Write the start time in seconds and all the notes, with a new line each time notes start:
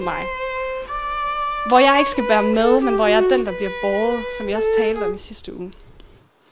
0.00 C5
0.87 D5
1.74 C#5
2.13 B4
2.60 A4
2.81 G4
3.02 F#4
3.46 B4
4.53 A4
4.95 G#4